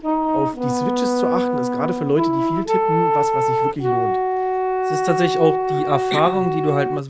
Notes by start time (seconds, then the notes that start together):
0.00 D#4
0.53 B3
2.13 E4
2.65 A4
3.78 F#4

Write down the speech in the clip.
auf die Switches zu achten, ist gerade für Leute, die viel tippen, was, was sich wirklich lohnt. Es ist tatsächlich auch die Erfahrung, die du halt machst,